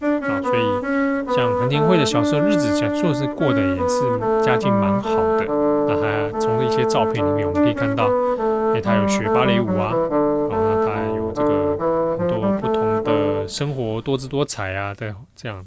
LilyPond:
\new Staff \with { instrumentName = "bassoon" } { \time 4/4 \tempo 4 = 143 d'8 cis'8 b4 cis'4 b4 | a4 d'2. | cis'4 b4 a4 g4 | a4 d2 a4~ |
a4 d4 d'8 cis'8 b4 | a4 g4 a8 g8 fis8 e8 | d4 a4 a,4 d4 | e4 f8 g8 a4 d4 | }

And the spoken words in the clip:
哦啊，所以像横田惠的小时候日子，讲说是过得也是家境蛮好的。那还从一些照片里面我们可以看到，哎，他有学芭蕾舞啊。好，那他有这个很多不同的生活，多姿多彩啊的这样。